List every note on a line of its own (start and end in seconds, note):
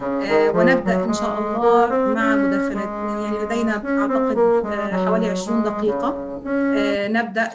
0.00 0.27 C#3
0.28 0.52 D#3
0.52 0.80 F3
0.84 1.06 F#3
1.06 1.60 G#3
1.60 1.87 A#3
1.89 2.16 C4
2.17 2.71 C#4
2.74 3.82 G#3
3.82 4.07 C#4
4.07 4.34 C4
4.35 4.62 A#3
4.62 4.89 G#3
4.90 5.45 F#3
5.45 5.85 G#3
5.85 6.39 C#3
6.44 6.95 C#4